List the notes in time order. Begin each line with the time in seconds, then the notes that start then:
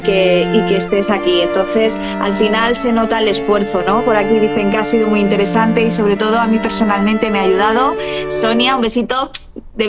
0.00 F3 F4 A4 F5
0.88 A#3 D4 F4 D5
1.81 G3 A#4 E5
2.72 A3 C#4 A4
3.19 F5
3.63 D3 D4
5.23 F3
6.14 G3 A#4 E5
7.04 A3 A4
7.51 C#4
7.94 D3 F#4 D5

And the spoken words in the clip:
que, y que estés aquí. Entonces, al final se nota el esfuerzo, ¿no? Por aquí dicen que ha sido muy interesante y sobre todo a mí personalmente me ha ayudado. Sonia, un besito de